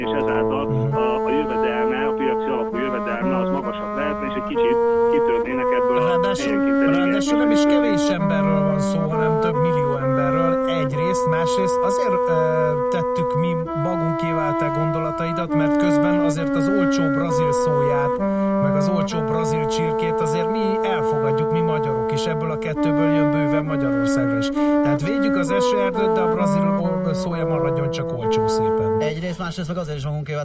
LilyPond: \new Staff \with { instrumentName = "bassoon" } { \time 4/4 \tempo 4 = 66 a,4 a2 gis8 fis8 | gis4 ais4 b4 cis'4 | d'4 g4 a8 b8 c'4 | b2. e'4~ |
e'4 d'4 cis'4 b4 | g4 a2.~ | a4 d'4 cis'4 d'8 cis'8 | b8 a8 g8 fis8 e4 a4 | }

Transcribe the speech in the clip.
és ezáltal uh-huh. a, a jövedelme, a piaci alapú jövedelme az magasabb lehetne, és egy kicsit kitörnének ebből ráadásul, a Ráadásul nem is kevés emberről van szó, hanem több millió emberről egyrészt, másrészt azért ö, tettük mi magunkével te gondolataidat, mert közben azért az olcsó brazil szóját, meg az olcsó brazil csirkét azért mi elfogadjuk, mi magyarok, és ebből a kettőből jön bőven Magyarországra is. Tehát védjük az esőerdőt, de a brazil szója maradjon csak olcsó szépen. Egyrészt, másrészt meg azért is magunkével